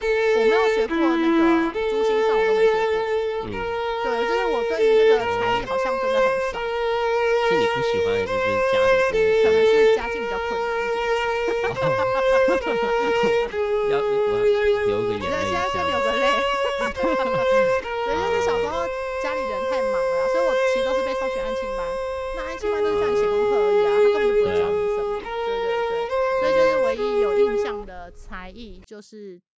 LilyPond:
\new Staff \with { instrumentName = "violin" } { \time 4/4 \tempo 4 = 69 a'4 e'4 a'2 | ais'4. a'8 ais'8 c''4 ais'8~ | ais'4. c''4 a'4 ais'8~ | ais'4. c''4 ais'4 gis'8~ |
gis'4. cis''2 c''8~ | c''8 ais'4 c''2~ c''8~ | c''2 gis'2~ | gis'4 ais'4 c''4 gis'4 | }